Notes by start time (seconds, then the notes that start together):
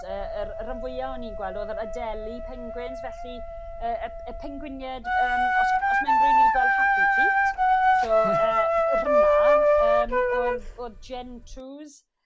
0.00 E5
5.04 F#5
5.80 G5
6.06 A5
6.53 G5
7.55 F#5
8.07 E5
9.04 D5
10.10 B4